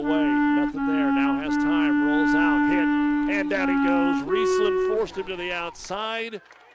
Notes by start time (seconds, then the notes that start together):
0.00 D4
0.72 C#4
1.44 D4
3.54 C#4
4.26 F#4